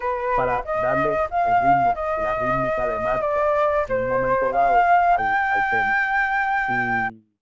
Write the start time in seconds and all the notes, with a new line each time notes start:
0.00 B4
0.64 D#5
1.30 F5
1.94 D#5
3.21 D5
3.89 C5
4.52 F5
5.17 G5